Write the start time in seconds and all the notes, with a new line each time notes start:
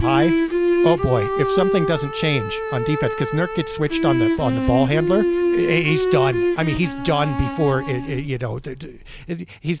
0.00 E4
0.50 F4
0.97 G4
1.93 A4
3.90 E4
4.38 C4
4.91 F4
5.84 F#4
6.31 F4
6.59 D#4
6.80 C#4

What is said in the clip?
high oh boy, if something doesn't change on defense, because Nurk gets switched on the on the ball handler, he's done. I mean, he's done before it. it you know, he's